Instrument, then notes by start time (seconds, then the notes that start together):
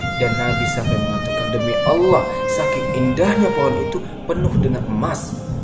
violin
0.00 F5
0.84 D#5
1.59 D5
2.00 C5
3.18 A#4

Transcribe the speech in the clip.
Dan Nabi sampai mengatakan demi Allah saking indahnya pohon itu penuh dengan emas